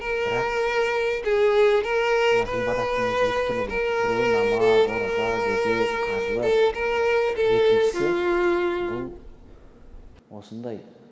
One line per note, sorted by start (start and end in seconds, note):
0.00 1.22 A#4
1.24 1.83 G#4
1.83 2.45 A#4
2.45 3.67 B4
3.69 4.59 A#4
4.59 4.87 A4
4.87 6.40 A#4
6.42 6.73 A4
6.74 7.35 A#4
7.36 7.93 A4
7.93 9.16 F4